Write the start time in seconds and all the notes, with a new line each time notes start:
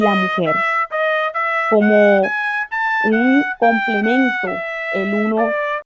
0.00 D#5
0.45 E5
0.90 D#5
1.33 E5
1.80 F#5
2.22 G#5
2.70 A5
3.11 F#5
3.61 G5
4.03 F#5
4.47 E5
5.37 D5